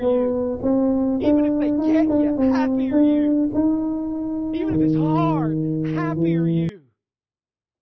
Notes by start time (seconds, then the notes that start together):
0.00 B3
0.62 C4
1.22 D4
1.78 D#4
2.09 D4
2.36 C4
2.91 D4
3.54 D#4
4.71 D#3
6.15 E3